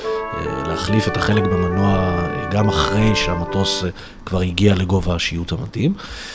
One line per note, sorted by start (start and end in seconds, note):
0.00 0.63 A3
0.00 0.44 E4
0.00 0.43 A4
0.00 0.45 C#5
0.43 0.87 C#4
0.43 0.86 E4
0.43 0.86 A4
0.63 0.84 G3
0.86 1.09 F#3
0.86 1.07 D4
0.86 2.56 A4
0.86 1.29 D5
1.07 1.30 D3
1.07 1.28 F#4
1.31 1.72 A3
1.31 1.37 E4
1.31 1.71 C#5
1.37 1.48 F#4
1.50 1.70 G4
1.70 2.56 D3
1.70 2.56 F#4
1.70 2.57 D5
2.56 2.99 G3
2.56 3.87 D4
2.56 2.99 G4
2.56 2.98 B4
2.98 3.44 F#3
2.98 3.42 A4
2.98 3.41 C5
3.42 3.88 G3
3.42 3.85 G4
3.42 3.89 B4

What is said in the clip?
ולהחליף את החלק במנוע אה, גם אחרי שהמטוס אה, כבר הגיע לגובה השיוט המתאים.